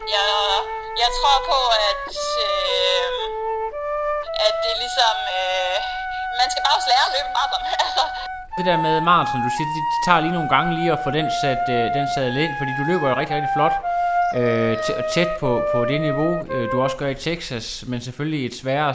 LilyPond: \new Staff \with { instrumentName = "flute" } { \time 4/4 \tempo 4 = 113 a'2 b'4 cis''4 | d''4 b'4 a'4 d''4 | e''4 fis''2.~ | fis''1 |
a''4 gis''4 ais''4 fis''4~ | fis''4 f''2 gis''4~ | gis''4 g''4 f''4 dis''4~ | dis''4 d''4 dis''4 c''4 | }